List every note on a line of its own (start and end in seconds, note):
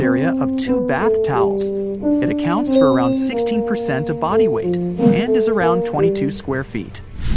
0.00 0.66 C4
0.66 0.99 B3
1.00 1.32 A3
1.33 1.99 G3
2.02 2.66 D4
2.66 3.31 C4
3.31 4.30 A#3
4.30 4.62 A3
4.62 4.95 F3
4.98 5.26 A#3
5.26 5.59 A3
5.60 5.93 A#3
5.97 6.30 G3